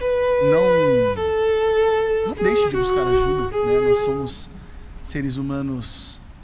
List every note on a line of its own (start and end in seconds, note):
0.00 1.15 B4
1.15 2.32 A4
2.37 2.73 G#4
2.73 3.51 F#4
3.51 4.29 G#4